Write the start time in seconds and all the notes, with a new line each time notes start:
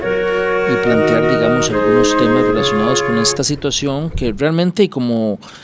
0.00 F#3 F#4 A#4 C#5
0.84 D#3 D#5
1.70 G#3 D#4 G#4 C5
2.53 C#3 F4 C#5